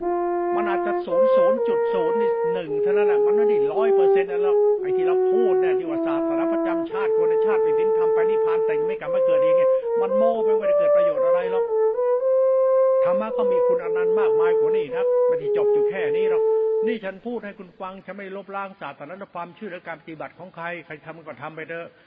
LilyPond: \new Staff \with { instrumentName = "horn" } { \time 4/4 \tempo 4 = 113 f'2 c''4 ais'4~ | ais'4 gis'2 g'4 | gis'4 fis'2 e'4~ | e'4 a'2.~ |
a'4 c''4. ais'8 c''8 a'8 | d''4 c''8 ais'8 a'8 b'8 c''4~ | c''4 b'4 a'2 | b'4 gis'4 a'2 | }